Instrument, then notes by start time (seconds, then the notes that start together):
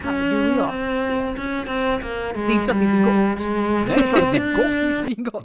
cello
0.03 C#4
0.68 C4
1.36 C#4
1.67 C4
2.01 A#3
2.34 G#3
2.70 G3
3.37 G#3
3.87 C4
4.36 D4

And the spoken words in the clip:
här, du och jag, vi älskar ju glass. Det är inte så att det inte är gott. Nej, det är klart att det är gott! Det är svingott.